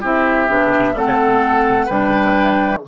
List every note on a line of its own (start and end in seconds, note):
0.00 0.48 C4
0.00 0.48 E4
0.00 0.92 G4
0.00 0.97 E5
0.48 0.94 B3
0.48 0.94 D4
0.95 1.87 A3
0.95 1.88 C4
0.95 1.86 A4
0.95 1.88 F#5
1.86 2.76 G3
1.86 2.76 D4
1.86 2.76 B4
1.86 2.76 G5